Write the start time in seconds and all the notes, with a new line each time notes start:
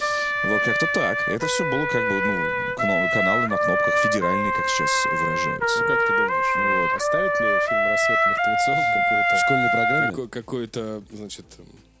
0.00 D5
1.40 B4
2.78 E5
3.49 D5
4.21 C5
5.60 A#4
6.28 C5
6.99 D5
7.67 E5
8.37 F5